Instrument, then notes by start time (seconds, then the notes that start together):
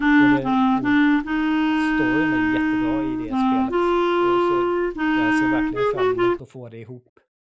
clarinet
0.00 D4
0.42 C4
0.81 D4
1.24 D#4
3.28 C4
3.69 F4
4.95 D#4
5.73 G#4
5.94 F#4
6.15 F4